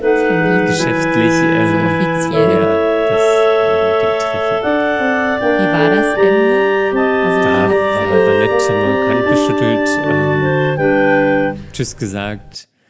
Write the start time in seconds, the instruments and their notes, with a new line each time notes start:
0.00 tuba A3, clarinet D#4 B4 F#5
0.39 tuba G#3
0.75 tuba F#3, clarinet E4 G#5
1.14 tuba E3
2.31 tuba A3, clarinet C#5 E5
3.08 clarinet A4
4.62 tuba D4, clarinet D5 F#5
4.98 tuba C4
5.39 tuba A#3, clarinet D4 G5
5.76 tuba A3
6.15 tuba G3, clarinet G4 A#5
6.91 tuba C4, clarinet D#5 A5
7.68 tuba G3, clarinet D5 A#5
8.09 tuba A3, clarinet C5
8.46 tuba A#3, clarinet D5
8.84 tuba C4
9.23 tuba D4, clarinet A5
10.00 tuba D3, clarinet F#4
10.41 clarinet C5
10.76 tuba G3, clarinet D4 B4 G5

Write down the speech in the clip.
Termin, geschäftlich. Ja. Ähm, so offiziell. Ja, das dann mit dem Treffen. Wie war das Ende? Also war, war, war nett, haben wir Hand geschüttelt, ähm, Tschüss gesagt.